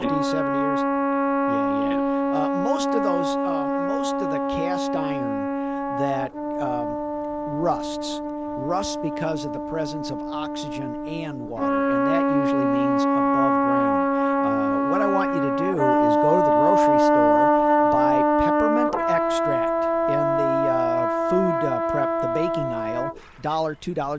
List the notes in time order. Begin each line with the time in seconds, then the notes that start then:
0.00 C#4
6.30 D4
11.56 C#4
15.77 D4
18.94 E4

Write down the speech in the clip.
50, 70 years? Yeah, yeah. yeah. Uh, most of those, uh, most of the cast iron that um, rusts, rusts because of the presence of oxygen and water, and that usually means above ground. Uh, what I want you to do is go to the grocery store, buy peppermint extract in the uh, food uh, prep, the baking aisle, dollar, two dollar,